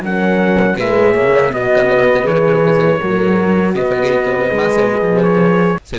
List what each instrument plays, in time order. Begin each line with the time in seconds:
0.00 cello F#3, horn C#4 A#4, trumpet F#5
0.76 cello G#3, horn G#4 B4, trumpet E5
1.13 cello A#3, horn C#5
1.52 cello B3, horn F#4 D#5, trumpet D#5
1.90 horn B4
2.24 cello E3, horn G#4, trumpet C#5
3.00 cello F#3, horn F#4 A#4
3.75 cello B3, horn B4, trumpet D#5
4.48 cello G#3, horn G#4
5.01 cello F3
5.23 trumpet C#5